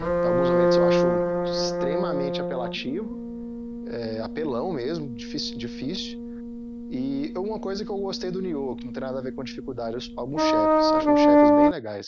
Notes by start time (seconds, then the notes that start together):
0.00 F3
2.74 A#3
10.35 D#4
11.03 D4